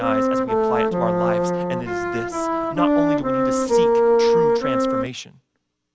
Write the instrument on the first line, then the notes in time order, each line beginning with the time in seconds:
bassoon
0.00 C4
0.47 A3
0.90 F3
1.85 F4
2.31 E4
2.75 D4
3.22 C4
3.68 A#3
4.59 C4